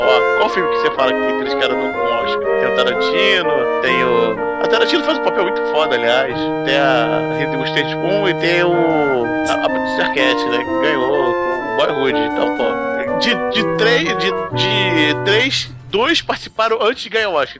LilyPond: <<
  \new Staff \with { instrumentName = "trumpet" } { \time 4/4 \tempo 4 = 124 f''4 cis''4 dis''4 f''4~ | f''4 dis''4 f''8 dis''8 d''4 | c''4 ais'2. | f''4 g''2.~ |
g''2 f''4 g''4 | a''4 ais''2 a''4~ | a''8 g''8 fis''2 d''4 | cis''8 d''16 e''16 cis''4 b'2 | }
  \new Staff \with { instrumentName = "horn" } { \time 4/4 c''4 ais'4 gis'2 | cis''2 c''4 ais'4 | a'4 ais'2.~ | ais'1~ |
ais'1 | c''4 ais'4 c''2 | a'4. b'8 cis''4. b'8~ | b'4 ais'4 fis'2 | }
  \new Staff \with { instrumentName = "trombone" } { \time 4/4 f'2 dis'4 cis'8 dis'8 | f'4 ais4 c'4 d'8 dis'8 | f'8 c'8 d'2.~ | d'4 dis'2.~ |
dis'2 d'4 dis'4~ | dis'4 f'4 c'4 f'4 | e'4 d'4 cis'4 d'8 fis'8 | g'8 cis'8 fis'8 e'8 d'2 | }
  \new Staff \with { instrumentName = "tuba" } { \time 4/4 a4 ais4 c'4 cis'8 c'8 | ais8 gis8 g4 a4 ais4 | f4 ais2.~ | ais4 dis2.~ |
dis2 ais4 dis'8 d'8 | c'4 d'4 e'4 f'4 | cis'4 d'4 ais4 b4 | e4 fis4 b,2 | }
>>